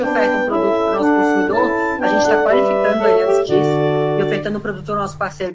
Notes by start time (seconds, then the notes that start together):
0.00 B3 D4 B4 G5
0.46 C#4 E4 E5
0.53 A4
0.98 D4 F#5
1.49 C#4 E4 A5
1.98 B3 D4 D5 G5
2.24 A3 F#5
2.47 G3 B4 E5
2.96 A3 A4 C#5
3.23 G4
3.46 D3 F#4 A4 D5